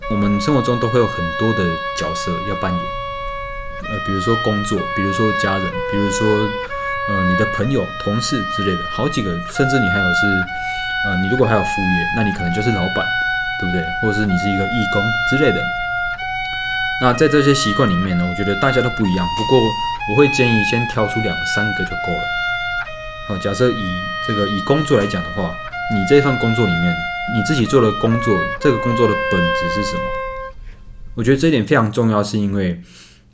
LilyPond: \new Staff \with { instrumentName = "oboe" } { \time 4/4 \tempo 4 = 63 cis''1 | dis''4 cis''4 b'4 cis''4 | dis''2 f''4 fis''4 | gis''4 fis''2 f''4~ |
f''4 fis''4 dis''4 f''4 | ais''4 gis''4 fis''4 f''4 | dis''2. f''4~ | f''4 dis''8 cis''8 c''2 | }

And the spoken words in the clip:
我们生活中都会有很多的角色要扮演，呃，比如说工作，比如说家人，比如说呃你的朋友、同事之类的，好几个，甚至你还有是呃你如果还有副业，那你可能就是老板，对不对？或者是你是一个义工之类的。那在这些习惯里面呢，我觉得大家都不一样。不过我会建议先挑出两三个就够了。好，假设以这个以工作来讲的话，你这份工作里面你自己做的工作，这个工作的本质是什么？我觉得这一点非常重要，是因为